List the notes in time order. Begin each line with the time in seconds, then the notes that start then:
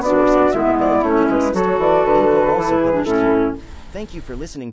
0.00 B3 D4 F#4 D5
0.51 G#3 B3 E4 E5
0.79 D5
1.02 A3 C#4 C#5
1.28 G#3 B4
1.52 F#3 F#4 A4 C#5
1.78 E3 D5
2.05 D3 B4
2.54 E3 E4
2.80 G#4
2.92 D4
3.03 A2 C#4 E4 A4